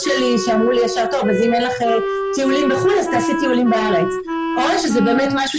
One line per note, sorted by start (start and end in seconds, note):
0.01 1.20 F#4
1.20 1.81 B4
1.83 2.40 G4
2.40 3.01 F#4
3.02 3.62 E4
3.62 4.22 F#4
4.23 4.84 E4
4.85 5.45 C#4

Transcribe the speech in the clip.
שלי שאמרו לי ישר טוב, אז אם אין לך אה, טיולים בחו"ל, אז תעשי טיולים בארץ. או שזה באמת משהו